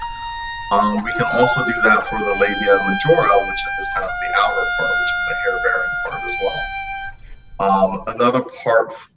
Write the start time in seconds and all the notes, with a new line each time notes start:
0.00 A#5
1.04 F5
2.05 G5
4.07 F5
6.10 G5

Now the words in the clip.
Um, we can also do that for the labia majora, which is kind of the outer part, which is the hair bearing part as well. Um, another part,